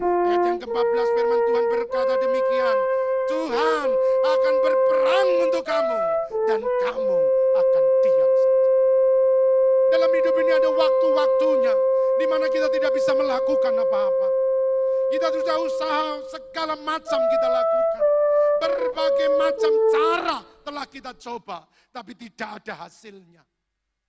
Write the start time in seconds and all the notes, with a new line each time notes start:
0.00 F4
0.67 A#4
1.89 C5
3.49 A#4
3.81 C5
5.66 E5
6.30 A4
6.62 B4
6.94 C5
17.06 E5
17.99 D5
18.62 C#5
18.77 B4
18.96 C#5
19.57 A4